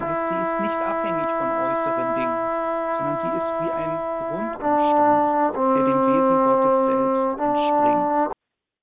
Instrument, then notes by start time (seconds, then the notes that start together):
trombone
0.00 E4
4.60 D4
5.55 C4
7.37 D4